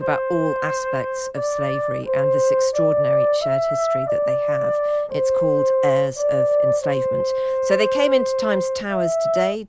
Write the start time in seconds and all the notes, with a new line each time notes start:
0.00 C5
1.35 D5
2.05 C5
2.73 D5
3.41 E5
4.07 D5
5.10 C5
6.15 D5
6.82 C5
8.89 E5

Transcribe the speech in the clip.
about all aspects of slavery and this extraordinary shared history that they have. It's called Heirs of Enslavement. So they came into Times Towers today